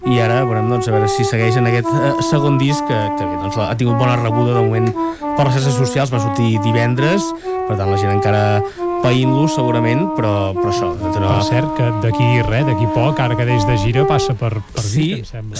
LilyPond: \new Staff \with { instrumentName = "saxophone" } { \time 4/4 \tempo 4 = 134 fis'2 g'4 fis'4 | e'2 d'2~ | d'8 cis'4 d'8 g'8 fis'8 e'8 d'8~ | d'8 b4 cis'4 d'4 e'8~ |
e'8 fis'4 g'2 f'8~ | f'8 dis'2. f'8~ | f'8 dis'2~ dis'8 d'4 | dis'2 d'4 g'4 | }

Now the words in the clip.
I ara veurem doncs, a veure si segueix en aquest eh, segon disc que, que bé, doncs, ha tingut bona rebuda de moment per les xarxes socials, va sortir divendres per tant la gent encara païnt-lo segurament, però, però això... No... Per cert, que d'aquí res, d'aquí poc, ara que deix de gira, passa per, per sí, Vic, em sembla.